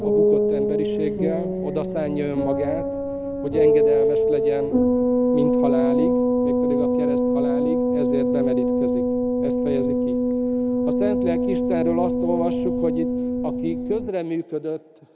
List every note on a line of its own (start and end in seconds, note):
0.00 1.17 G#3
1.17 2.34 F#3
2.34 3.52 C#4
3.52 4.70 A3
4.72 14.09 B3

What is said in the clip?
a bukott emberiséggel, odaszánja önmagát, hogy engedelmes legyen, mint halálig, mégpedig a kereszt halálig, ezért bemerítkezik. Ezt fejezi ki. A Szentlélek Istenről azt olvassuk, hogy itt, aki közreműködött